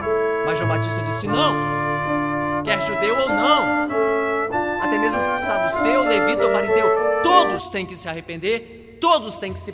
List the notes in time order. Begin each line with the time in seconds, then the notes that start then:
0.00 A3 E4 A4 C#5
0.61 A2
1.23 D3 F4 D5
2.06 D4
2.65 C#4 E4 E5
3.25 D4 F5
3.87 A3 C#4 E5
4.51 D4 F4 A5
4.78 D4 F4
5.10 B3 D5 G5
5.41 C#4 E4 E5
5.72 D4 F4 F5
6.05 A4 D5
6.35 G3 A#4 E5
6.66 A3 A4 C#5
6.95 A#3 D5
7.27 D4 G4